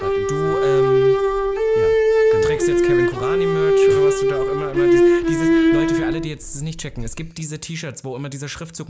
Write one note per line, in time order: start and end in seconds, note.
0.00 1.56 G4
1.56 2.59 A4
2.59 3.11 F4
3.13 4.71 G4
4.74 5.23 F4
5.23 6.28 E4